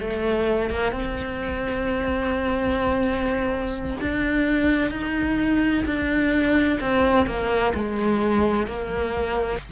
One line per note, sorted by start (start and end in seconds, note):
0.00 0.69 A3
0.69 0.92 A#3
0.92 3.96 C4
4.00 4.90 D4
4.90 5.84 D#4
5.85 6.79 D4
6.80 7.26 C4
7.26 7.73 A#3
7.73 8.66 G#3
8.66 9.59 A#3